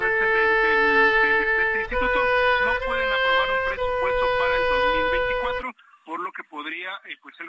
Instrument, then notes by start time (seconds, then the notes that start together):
oboe
0.00 A4
1.92 B4
2.80 C5
3.77 B4